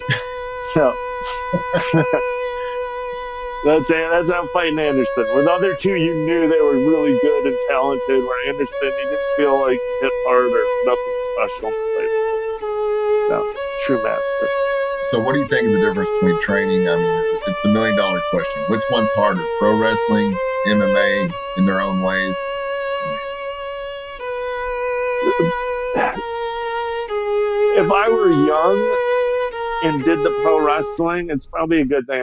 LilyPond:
\new Staff \with { instrumentName = "violin" } { \time 4/4 \tempo 4 = 62 b'1~ | b'4 cis''4 b'2~ | b'4 cis''4 b'2 | a'4 gis'4 cis''2 |
a'8 gis'8 a'4 d''4 cis''4 | ais'4 c''4 cis''2~ | cis''4 b'2 ais'4 | gis'4 fis'8 b'4 ais'8 gis'4 | }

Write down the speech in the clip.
so that's it. that's how fighting Anderson. With the other two, you knew they were really good and talented. Where Anderson, he didn't feel like hit hard or nothing special in the fight. So, so true master. So, what do you think of the difference between training? I mean, it's the million dollar question. Which one's harder, pro wrestling, MMA, in their own ways? I mean, if I were young and did the pro wrestling, it's probably a good thing.